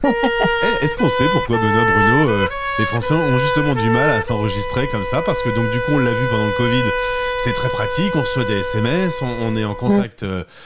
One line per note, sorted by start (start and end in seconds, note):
0.03 0.97 A#4
0.97 1.47 B4
1.51 2.26 A4
2.26 2.49 B4
2.49 2.99 C#5
3.01 3.75 B4
3.75 4.25 A4
4.27 10.01 B4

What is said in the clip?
Eh, Est-ce qu'on sait pourquoi Benoît Bruno, euh, les Français ont justement du mal à s'enregistrer comme ça? Parce que donc du coup on l'a vu pendant le Covid, c'était très pratique, on reçoit des SMS, on, on est en contact euh,